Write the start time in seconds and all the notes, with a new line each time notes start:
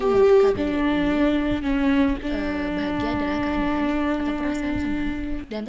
0.00 G4
0.57 D4
1.62 C#4
2.22 D4